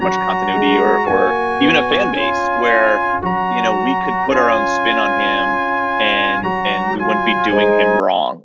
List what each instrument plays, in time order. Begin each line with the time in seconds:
0.00 tuba F#3, trombone F#4, horn C#5, trumpet A#5
0.53 tuba G#3
1.06 tuba A#3, trumpet G#5
1.60 tuba B3
2.11 tuba C#4, trombone F4
3.21 tuba F#3, trombone F#4, trumpet A#5
4.26 tuba C#4, trumpet G#5
4.32 trombone F4
6.42 tuba F#3, trombone F#4, trumpet A#5
6.97 trombone F4, trumpet G#5
7.49 tuba G#3, trombone D#4, horn C5